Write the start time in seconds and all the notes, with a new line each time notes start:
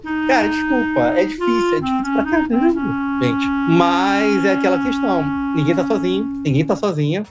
0.03 D#4
1.38 F4
1.81 C4
2.02 C#4
2.24 D#4
2.49 C4
2.73 C#4